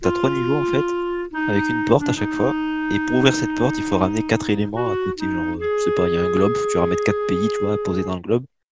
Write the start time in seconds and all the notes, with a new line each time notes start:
0.01 F4
1.30 D#4
1.97 D4
2.15 D#4
4.73 F#4
5.15 D#4
5.57 G#4